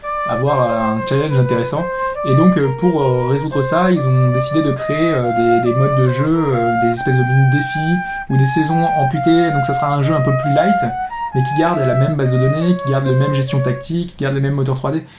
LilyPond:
\new Staff \with { instrumentName = "flute" } { \time 4/4 \tempo 4 = 138 d''4 c''2 b'4 | c''4 d''4 ais'2 | c''4 d''2 dis''4 | f''4 d''4 c''8 ais'8 f''4 |
g''2. gis''4 | g''4 f''2 dis''4 | f''4 fis''8 ais''8 gis''4 e''4 | dis''4 cis''4 c''4 cis''4 | }